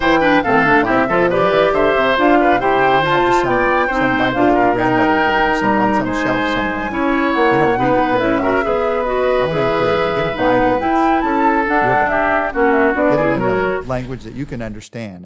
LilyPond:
<<
  \new Staff \with { instrumentName = "flute" } { \time 4/4 \tempo 4 = 139 g''4 f''4 e''4 d''4 | e''4 f''4 g''4 a''4 | g''2 f''4 g''4~ | g''4 ais''4 gis''2~ |
gis''4 fis''2 e''4~ | e''4 dis''4 e''2 | fis''4 g''4 a''4 fis''4 | e''4 fis''8 e''8 d''4 cis''4 | }
  \new Staff \with { instrumentName = "oboe" } { \time 4/4 c''8 b'8 a'4 g'8 a'8 b'4 | c''4. b'8 c''2 | d''4 c''4. ais'4.~ | ais'2 c''2 |
cis''2 b'4. ais'8 | b'1~ | b'2 a'2 | g'4 fis'4. gis'8 ais'4 | }
  \new Staff \with { instrumentName = "clarinet" } { \time 4/4 e'8 d'8 c'8 d'8 e'8 f'8 g'4~ | g'4 f'4 g'4 f'4~ | f'4 dis'4 f'4 dis'4~ | dis'1 |
e'2 dis'4 e'8 fis'8 | gis'4 fis'4 gis'2 | dis'4 e'2 d'4~ | d'4 cis'4 d'8 e'8 fis'4 | }
  \new Staff \with { instrumentName = "bassoon" } { \time 4/4 e4 a4 c'8 f4 e8 | d8 c8 d'4 e'4 f'4 | b4 c'4 d'4 dis'4~ | dis'4 g4 gis2 |
cis'4 ais4 b4 cis'4 | b2 e2 | b4 e'4 cis'4 d'4~ | d'4 ais4 b4 fis4 | }
>>